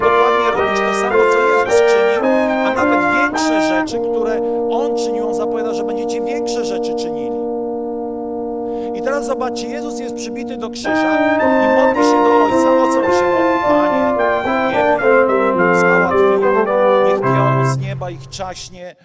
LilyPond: <<
  \new Staff \with { instrumentName = "trumpet" } { \time 4/4 \tempo 4 = 108 d''4 dis''4 f''4 g''4 | gis''8 g''8 f''4 g''4 f''4~ | f''1~ | f''1~ |
f''2.~ f''8 g''8~ | g''8 a''4 ais''2 a''8~ | a''4. g''4. f''8 e''8 | f''4 d''8 c''8 d''4 c''4 | }
  \new Staff \with { instrumentName = "horn" } { \time 4/4 ais'2 c''4 d''4 | c''4. ais'2~ ais'8~ | ais'1~ | ais'1~ |
ais'1~ | ais'8 c''4 ais'4 c''4.~ | c''8 d''4. c''8 d''8 c''8 ais'8 | a'4 g'2. | }
  \new Staff \with { instrumentName = "trombone" } { \time 4/4 f'4 g'4 f'4 ais'4 | dis'4 f'4 dis'4 d'4~ | d'1~ | d'1~ |
d'2.~ d'8 dis'8~ | dis'4. f'4 c'4 f'8~ | f'2 e'8 d'8 c'4~ | c'4. b16 a16 b4 e'4 | }
  \new Staff \with { instrumentName = "tuba" } { \time 4/4 ais4 g4 a4 ais4 | c'4 d'4 dis'4 ais4~ | ais1~ | ais1~ |
ais2.~ ais8 dis'8 | d'8 c'4 d'4 e'4 f'8 | e'8 d'8 c'8 ais8 c'8 ais8 a8 g8 | f4 g2 c4 | }
>>